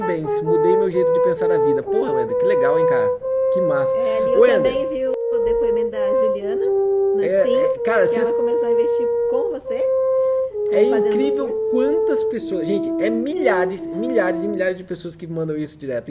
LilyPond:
\new Staff \with { instrumentName = "horn" } { \time 4/4 \tempo 4 = 131 a'8 gis'8 a'4 b'4 a'4 | g'8 a'8 b'2 c''4~ | c''2. ais'4~ | ais'4 c''4 g'2 |
c''4 ais'2.~ | ais'4 c''2 gis'4~ | gis'4 a'2 e'4~ | e'4 fis'4 e'2 | }